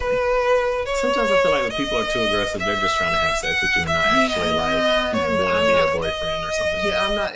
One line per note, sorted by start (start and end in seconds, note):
0.00 0.85 B4
0.85 1.69 C#5
1.69 2.55 D#5
2.59 3.42 E5
3.42 3.85 F#5
3.87 4.28 E5
4.28 5.13 D#5
5.13 5.98 C#5
6.02 7.28 D#5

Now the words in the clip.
to me. Sometimes I feel like when people are too aggressive, they're just trying to have sex with you and not Yeah, actually like want to be not- your boyfriend or something. Yeah, I'm not